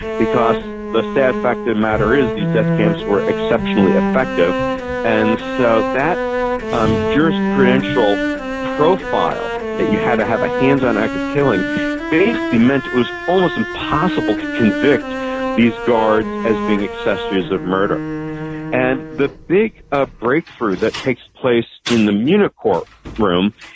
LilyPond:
\new Staff \with { instrumentName = "cello" } { \time 4/4 \tempo 4 = 100 a4 gis2 a4 | e4 a4 g4 c'4 | b4 c'4 b4 a4 | g4 d'4 c'4 b8 ais8 |
a4 b4 cis'4 d'4 | e'4 f'2 dis'4 | d'4 c'4 ais4 gis4 | ais4 dis2. | }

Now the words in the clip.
because the sad fact of the matter is these death camps were exceptionally effective. And so that um, jurisprudential profile that you had to have a hands-on act of killing basically meant it was almost impossible to convict these guards as being accessories of murder. And the big uh, breakthrough that takes place in the Munich courtroom